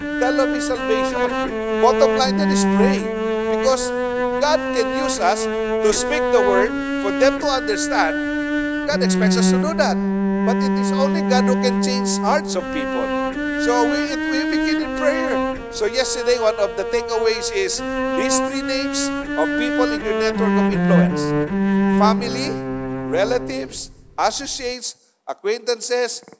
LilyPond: \new Staff \with { instrumentName = "cello" } { \time 4/4 \tempo 4 = 81 d'4 c'8 b16 c'16 a4 g4 | a4 b4 c'4 a4 | b4 cis'4 d'2 | fis4 g2.~ |
g4 c'4 d'4 dis'4 | c'4 ais2. | c'4 cis'4 d'4 a8 g8 | f8 d8 g4 c2 | }